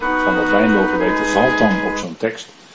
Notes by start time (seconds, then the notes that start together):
0.00 B3 D#4 F#4 B4
0.99 G#3 G#4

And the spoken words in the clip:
van wat wij mogen weten, valt dan op zo'n tekst.